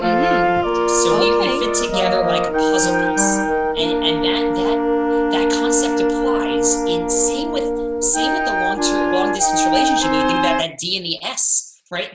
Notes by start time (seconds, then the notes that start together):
0.00 F3 F4 A4 F5
0.62 A#3 A#4 D5
1.61 G#3
1.88 F#3 A#3 D#5
2.21 F3
2.49 D#3 D#4 G5
2.82 F3
3.15 G3
3.45 D#3
3.74 A#3 D4 F5
8.12 D#4 G5
8.75 D4 F4 G#5
9.38 D#4 G5
9.99 C4 C5 G#5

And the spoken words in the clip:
Mm-hmm. So okay. we, we fit together like a puzzle piece. And, and that, that, that concept applies in same with same with the long term long distance relationship. We think that that D and the S right?